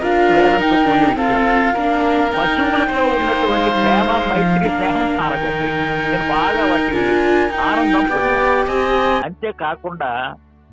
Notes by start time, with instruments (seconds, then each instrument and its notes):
0.00 cello D4, viola F4, oboe A#4, flute F5
0.58 viola D#4, cello D#4, flute G5
0.84 viola D4
1.14 viola C4, cello F4, oboe A4, flute F5
1.73 cello A#3, viola D4, oboe A#4
2.30 viola D#4, cello D#4, flute G5
2.60 cello D4
2.87 cello C4, oboe C5
3.22 cello A#3
3.47 cello G#3, flute F5
3.75 cello G3
4.06 cello G#3
4.34 cello F3
4.63 cello A#3, viola D4, oboe A#4
5.19 cello D#3, viola D#4, flute G5
6.34 cello D#4
6.92 cello D4, viola F4, flute G#5
7.49 cello D#4, viola D#4, flute G5
8.08 cello B3, viola G4, oboe D5
8.65 cello C4, oboe D#5, flute G#5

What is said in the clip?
వేదనతో కూడిన విషయం. పశువులతో ఉన్నటువంటి ప్రేమ మైత్రి స్నేహం చాలా గొప్పవి. నేను బాగా వాటి ఆనందం పొందాను. అంతేకాకుండా